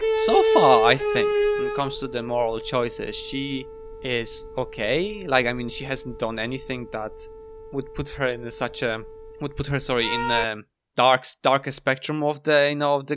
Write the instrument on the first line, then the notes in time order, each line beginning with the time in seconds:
violin
0.00 A4
0.98 G#4
1.93 A4
10.02 A#4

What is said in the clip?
so far, I think, when it comes to the moral choices, she is okay. Like, I mean, she hasn't done anything that would put her in such a would put her, sorry, in the dark darker spectrum of the you know of the